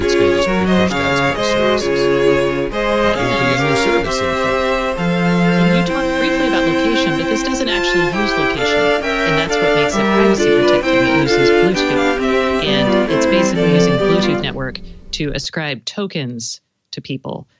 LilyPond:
<<
  \new Staff \with { instrumentName = "violin" } { \time 4/4 \tempo 4 = 133 cis''4. dis''8 f''4 dis''4 | cis''2 dis''4 f''4~ | f''4 e''2 f''4~ | f''4 g''2.~ |
g''4 a''4 g''4 f''4 | g''4 f''4 e''4 d''4 | g''4 f''4 g''8 f''8 e''4 | d''4 c''4 d''2 | }
  \new Staff \with { instrumentName = "violin" } { \time 4/4 gis'4 ais'8 c''8 cis''4 c''4 | gis'2 c''4 cis''4 | ais'4 c''2.~ | c''1~ |
c''2. d''4 | e''4 d''4 ais'4 a'8 b'8 | c''8 ais'8 a'4 g'2~ | g'8 f'8 e'4 a'4 g'8 f'8 | }
  \new Staff \with { instrumentName = "viola" } { \time 4/4 f'4 fis'4 gis'4. fis'8 | f'2 gis'2 | g'8 f'8 g'2 a'4~ | a'4 e'2.~ |
e'4 f'4 g'4 a'4 | ais'4 a'4 g'4 f'4 | e'4 f'4 d'4 c'4 | b4 c'2 b4 | }
  \new Staff \with { instrumentName = "cello" } { \time 4/4 cis'4 fis4 cis4 gis4 | cis2 gis4 cis'4~ | cis'4 c'2 f4~ | f4 c'2.~ |
c'4 f'4 e'4 d'4 | cis'4 d'4 g4 d'4 | c'4 d'4 b4 c'4 | g4 a8 g8 f4 g4 | }
>>